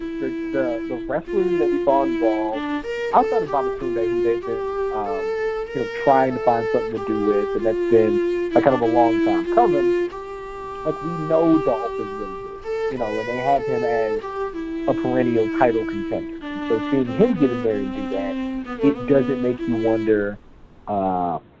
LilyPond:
\new Staff \with { instrumentName = "viola" } { \time 4/4 \tempo 4 = 95 e'2 f'4 e'4 | d'8 ais'8 a'8 g'8 f'4 g'4 | a'4 ais'4 a'4 g'4 | f'4. e'16 d'16 e'4 f'4 |
g'1 | a'8 b'4 a'4 g'8 e'4~ | e'2 d'4 c'8 b8 | c'4. b16 a16 b4 e'4 | }